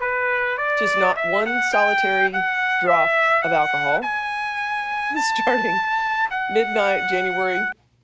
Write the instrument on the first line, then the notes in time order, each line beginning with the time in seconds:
trumpet
0.00 B4
0.57 D5
1.16 E5
1.45 F#5
1.72 G5
2.32 F#5
2.86 E5
3.42 F#5
4.02 G#5
5.15 A5
6.30 F#5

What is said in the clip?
Just not one solitary drop of alcohol starting midnight January